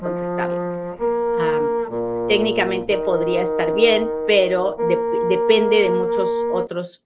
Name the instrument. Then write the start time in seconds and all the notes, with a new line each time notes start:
bassoon
0.00 F3
0.99 A#3
1.89 A#2
2.87 D#3
4.76 A#3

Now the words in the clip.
contestarle técnicamente podría estar bien, pero depende de muchos otros